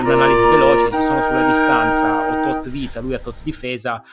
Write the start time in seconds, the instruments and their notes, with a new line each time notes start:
0.00 bassoon A#3, clarinet F4, oboe D5, flute A#5
0.90 clarinet D#4, bassoon D#4, oboe A#4, flute G5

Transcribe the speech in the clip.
un'analisi veloce, ci sono sulla distanza, ho tot vita, lui ha tot difesa,